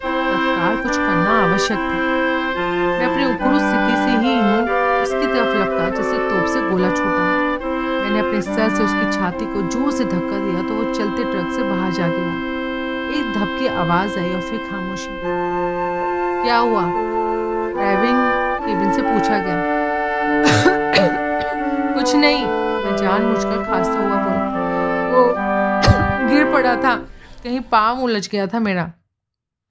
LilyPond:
<<
  \new Staff \with { instrumentName = "flute" } { \time 4/4 \tempo 4 = 71 g''2. a''4 | g''4 f''4 e''4 d''4 | g''1~ | g''1~ |
g''2 a''2~ | a''4 g''4 a''8 g''8 fis''4~ | fis''2. e''4~ | e''4 d''2 c''4 | }
  \new Staff \with { instrumentName = "oboe" } { \time 4/4 c''4 d''4 c''2 | b'4 c''8 d''8 c''8. b'16 a'4 | d''4 c''4 d''4 c''4~ | c''1~ |
c''1~ | c''4 d''4 a'2~ | a'2 b'2 | e'4 a'4 g'2 | }
  \new Staff \with { instrumentName = "clarinet" } { \time 4/4 e'4 d'8 g'8 e'4 f'8 e'8 | d'4 a'8 g'4. fis'8 e'8 | d'4 e'8 f'8 d'4 e'4~ | e'1~ |
e'2 f'2~ | f'2 e'4 d'4~ | d'2. g'4 | c'2 b4 e'4 | }
  \new Staff \with { instrumentName = "bassoon" } { \time 4/4 c'4 b4 c'4 f4 | g4 a8 b8 c'2 | b4 c'4 g4 c'4~ | c'1~ |
c'2 f4 f'4 | a4 b4 cis'4 d'4 | d4 d'8 cis'8 b8 a8 g4 | a8 g8 f4 g4 c4 | }
>>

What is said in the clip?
तत्काल कुछ करना आवश्यक था। मैं अपनी उकड़ू स्थिति से ही यूँ उसकी तरफ़ लपका, जैसे तोप से गोला छूटा हो। मैंने अपने सर से उसकी छाती को ज़ोर से धक्का दिया तो वो चलते ट्रक से बाहर जा गिरा। एक धपकी आवाज़ आई और फिर खामोशी। क्या हुआ? ड्राइविंग केबिन से पूछा गया। कुछ नहीं, मैं जान मुझकर खांसता हुआ बोला। वो गिर पड़ा था, कहीं पाँव उलझ गया था मेरा।